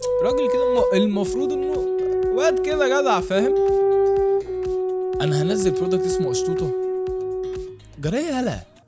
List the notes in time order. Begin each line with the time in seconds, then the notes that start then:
0.00 B4
1.12 F#4
3.32 G4
4.45 F#4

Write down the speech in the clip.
راجل كده المفروض إنه واد كده جدع فاهم؟ أنا هنزل product اسمه قشطوطه جرى إيه يالا